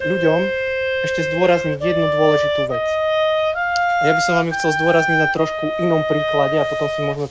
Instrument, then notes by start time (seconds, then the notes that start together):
clarinet
0.00 C5
1.80 D5
2.69 D#5
3.54 F5
4.50 G5
5.36 D#5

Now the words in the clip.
ľuďom ešte zdôrazniť jednu dôležitú vec. A ja by som vám ju chcel zdôrazniť na trošku inom príklade a potom si môžeme